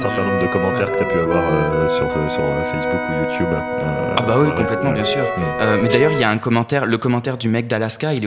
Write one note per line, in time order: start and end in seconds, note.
0.00 0.85 B3
0.00 0.84 F#4
0.00 4.56 B4
0.00 0.83 D#5
0.85 1.02 G3
0.85 1.25 B3
0.85 1.27 E5
1.02 1.23 F#3
1.24 1.66 E3
1.24 2.08 E4
1.24 1.71 G5
1.66 4.56 B3
1.66 5.00 F#5
2.08 4.56 D#4
4.56 4.76 A#3
4.56 4.97 C#4
4.56 5.38 C#5
4.76 4.97 F#3
4.97 5.18 G#3
4.97 5.78 F#4
4.97 5.41 E5
5.18 5.39 A#3
5.38 5.60 B3
5.38 6.00 B4
5.38 5.82 D#5
5.60 5.81 A#3
5.78 6.21 G#3
5.78 6.19 E4
5.78 6.21 E5
6.04 6.21 A#4